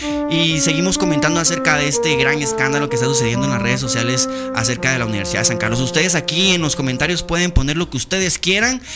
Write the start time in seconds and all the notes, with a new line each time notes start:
0.00 D4
0.48 C#4
0.93 D4
1.45 C4
1.92 A#3
2.39 A3
2.87 A#3
3.31 G3
3.81 C4
4.75 F3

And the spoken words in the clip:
y seguimos comentando acerca de este gran escándalo que está sucediendo en las redes sociales acerca de la Universidad de San Carlos. Ustedes aquí en los comentarios pueden poner lo que ustedes quieran.